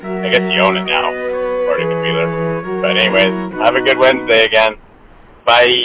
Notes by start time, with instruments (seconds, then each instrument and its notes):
0.00 cello F#3, saxophone F#4, violin A#4, trumpet E5
0.85 cello B3, violin B4, trumpet D#5
1.31 trumpet C#5
1.75 cello E3, saxophone G#4
2.61 cello F#3, saxophone F#4, violin A#4
3.07 saxophone E4
3.51 cello B2, saxophone D#4, violin F#4, trumpet B4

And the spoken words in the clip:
I guess you own it now, according to Wheeler. But anyways, have a good Wednesday again. Bye.